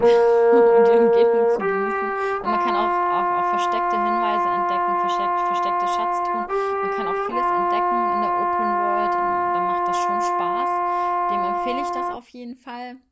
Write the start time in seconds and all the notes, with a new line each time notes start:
0.00 A#3
1.60 G4
2.44 F4
6.48 G4
7.30 F4